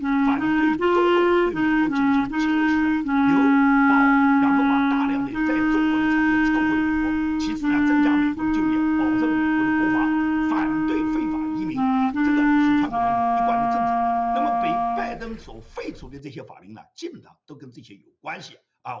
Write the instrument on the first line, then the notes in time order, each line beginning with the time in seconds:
clarinet
0.00 C#4
0.37 D#4
0.78 F4
1.52 D#4
1.88 C#4
2.30 D#4
3.03 C#4
5.31 D#4
7.59 D4
8.34 D#4
11.73 C4
12.12 D4
12.90 A#3